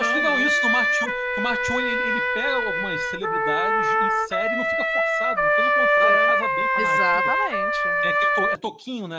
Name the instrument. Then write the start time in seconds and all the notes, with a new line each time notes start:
trumpet
0.00 D5
1.06 B4
3.21 A4
4.31 E5
5.36 D5
6.41 C5
7.51 D5